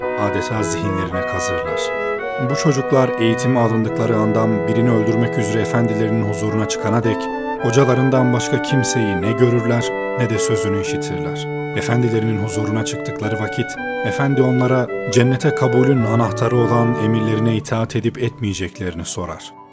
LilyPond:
<<
  \new Staff \with { instrumentName = "trumpet" } { \time 4/4 \tempo 4 = 109 b'4. cis''8 dis''4 e''4 | fis''8 e''8 dis''2 e''4~ | e''1~ | e''8. a''4 g''4 fis''4 g''16~ |
g''8. e''2. fis''16~ | fis''2.~ fis''8 e''8 | fis''4 g''4 fis''4 e''8 fis''16 g''16 | fis''4 e''8 d''2~ d''8 | }
  \new Staff \with { instrumentName = "horn" } { \time 4/4 fis'4 gis'8 ais'8 b'2 | cis''4 b'4. a'8 gis'4~ | gis'2.~ gis'8. a'16~ | a'2.~ a'8. g'16~ |
g'4~ g'16 a'8 b'4 a'4~ a'16~ | a'1~ | a'4 b'4 fis'4 b'4 | a'4 g'8 fis'2~ fis'8 | }
  \new Staff \with { instrumentName = "trombone" } { \time 4/4 dis'4 e'4 fis'4 gis'4 | fis'2. b4~ | b2.~ b8. cis'16~ | cis'16 d'8 e'8 d'8 e'4 d'4~ d'16~ |
d'8. c'4 d'4 cis'4 d'16~ | d'1~ | d'1~ | d'8 b8 cis'4 a2 | }
  \new Staff \with { instrumentName = "tuba" } { \time 4/4 b4 e4 b4 ais8 gis8 | ais4 b4 b,4 e4~ | e2.~ e8. a16~ | a16 b8 c'4 cis'4 d'4 b16~ |
b8. c'4 g4 a4 d16~ | d2~ d8. d'4~ d'16 | cis'4 b4 a4 g4 | a4 a,4 d2 | }
>>